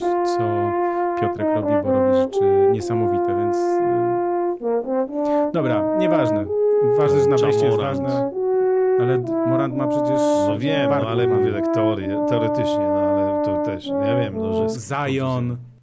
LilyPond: \new Staff \with { instrumentName = "horn" } { \time 4/4 \tempo 4 = 130 f'2. dis'8 d'8 | c'4 g'4 f'2~ | f'2 ais8 c'8 d'4 | dis'2 gis'2~ |
gis'4 cis'4 fis'2 | e'4 d'2 cis'4 | fis'4 e'4 d'2~ | d'2 cis'4 a4 | }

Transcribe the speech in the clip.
co Piotrek robi, bo robi rzeczy niesamowite, więc... y, Dobra, nieważne. Ważne, O, że na wejście jest ważne. Ale Morant ma przecież... No wiem, no, ale mamy. mówię tak teorie, teoretycznie, no ale to też, ja wiem, no, że... jest- Zion.